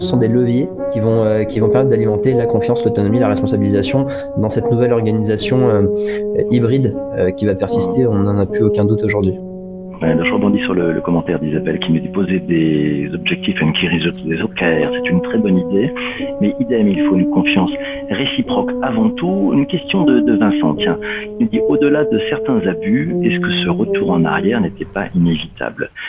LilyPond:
\new Staff \with { instrumentName = "tuba" } { \time 4/4 \tempo 4 = 78 fis4 cis'4 gis4 ais4 | c'4 cis'4 ais4 gis4~ | gis4 cis'4 ais4 gis4 | fis4 b4 cis'4 fis4~ |
fis2. b4~ | b4 cis'4 d'4 cis'4 | b4 cis'4 d'4 gis4 | a2 f4 g4 | }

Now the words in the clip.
ce sont des leviers qui vont euh, qui vont permettre d'alimenter la confiance, l'autonomie, la responsabilisation dans cette nouvelle organisation euh, hybride euh, qui va persister. Mmh. On n'en a plus aucun doute aujourd'hui. Je rebondis sur le, commentaire d'Isabelle qui nous dit poser des objectifs and key results des OKR. C'est une très bonne idée, mais idem, il faut une confiance réciproque avant tout. Une question de, Vincent, tiens, il nous dit au-delà de certains abus, est-ce que ce retour en arrière n'était pas inévitable?